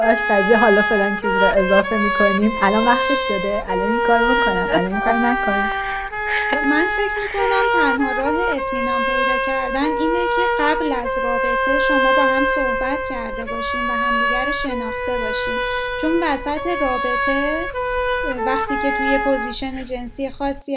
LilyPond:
\new Staff \with { instrumentName = "oboe" } { \time 4/4 \tempo 4 = 98 gis'2 ais'8 c''8 cis''4 | c''2 ais'2 | g'2 gis'2 | ais'4 gis'8 ais'8 c''2 |
ais'2 c''2~ | c''2 cis''2 | b'2. cis''4~ | cis''4 b'4 a'8 gis'4. | }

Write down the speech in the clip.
آشپزی حالا فلان چیز رو اضافه می‌کنیم. الان وقتش شده. الان این کار بکنم. الان این کار نکنم. من فکر می‌کنم تنها راه اطمینان پیدا کردن اینه که قبل از رابطه شما با هم صحبت کرده باشین و همدیگر رو شناخته باشین. چون وسط رابطه وقتی که توی position جنسی خاصی